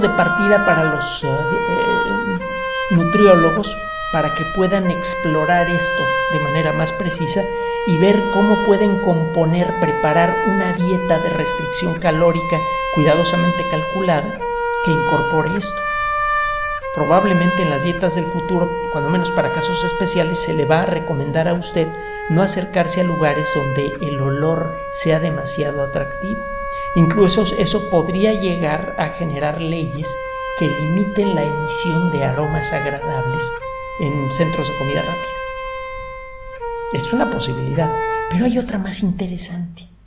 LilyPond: \new Staff \with { instrumentName = "oboe" } { \time 4/4 \tempo 4 = 50 f'4 ais'4 c''8 d''8 dis''4 | c''2 ais'2 | a'4 b'4 c''2 | ais'4 d''4 c''4 ais'4~ |
ais'2 gis'4 c''4 | cis''1~ | cis''4 c''4 ais'4 gis'8 ais'8 | c''2~ c''8 ais'4 a'8 | }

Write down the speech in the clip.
de partida para los eh, eh, nutriólogos para que puedan explorar esto de manera más precisa y ver cómo pueden componer, preparar una dieta de restricción calórica cuidadosamente calculada que incorpore esto. Probablemente en las dietas del futuro, cuando menos para casos especiales, se le va a recomendar a usted no acercarse a lugares donde el olor sea demasiado atractivo. Incluso eso podría llegar a generar leyes que limiten la emisión de aromas agradables en centros de comida rápida. Es una posibilidad, pero hay otra más interesante,